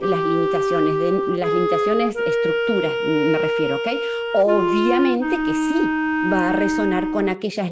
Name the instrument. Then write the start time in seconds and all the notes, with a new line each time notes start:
clarinet
0.01 G4
1.40 G#4
2.14 A#4
4.45 F4
5.18 D#4